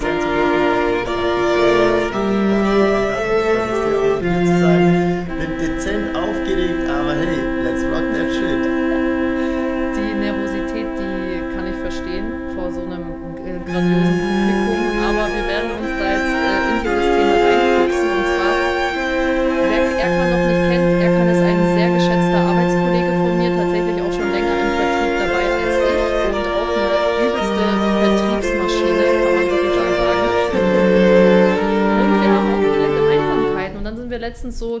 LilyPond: <<
  \new Staff \with { instrumentName = "violin" } { \time 4/4 \tempo 4 = 57 ais'4 d''4 e''2 | f''4 g''2.~ | g''1~ | g''4 gis''2 g''4 |
f''4 g''4. gis''4. | a''2. f''4~ | f''8 dis''8 d''4 dis''4 c''4 | d''4 c''4 ais'4 a'4 | }
  \new Staff \with { instrumentName = "violin" } { \time 4/4 f'4 ais'4. d''8 c''4~ | c''1~ | c''1~ | c''2.~ c''8 ais'8 |
gis'4 cis''4 c''2~ | c''2. ais'4 | c''4 ais'2 c''4~ | c''8 ais'8 a'4. g'4 fis'8 | }
  \new Staff \with { instrumentName = "viola" } { \time 4/4 d'4 f'4 g'4 a'8 g'8 | f'4 e'2.~ | e'1~ | e'4 f'2 e'4 |
f'2 e'4 f'4~ | f'1~ | f'2 g'4 f'4~ | f'4 d'2. | }
  \new Staff \with { instrumentName = "cello" } { \time 4/4 ais4. a8 g4 a4 | f4 c'2.~ | c'1~ | c'4 f8 g8 gis8 ais8 c'4 |
cis'8 c'8 ais4 c'4 f4~ | f2. cis'4 | a4 ais4 g4 a4 | ais4 fis4 g4 d4 | }
>>